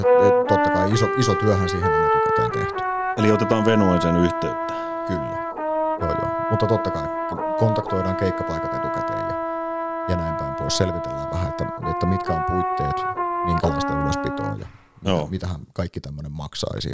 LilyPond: \new Staff \with { instrumentName = "trombone" } { \time 4/4 \tempo 4 = 132 b4 d'4 g'2 | a'4. g'8 fis'4 e'4~ | e'1~ | e'16 dis'4 e'2~ e'8.~ |
e'16 dis'4 e'2~ e'8.~ | e'1~ | e'2 f'4 fis'4~ | fis'4 f'4 cis'2 | }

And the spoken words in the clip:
Et, et, totta kai iso, iso työhän siihen on etukäteen tehty. Eli otetaan venueeseen yhteyttä. Kyllä. Joo, joo. Mutta totta kai kontaktoidaan keikkapaikat etukäteen ja, ja näin päin pois. Selvitellään vähän, että, että mitkä on puitteet, minkälaista ylöspitoa ja mitä, mitähän kaikki tämmöinen maksaisi.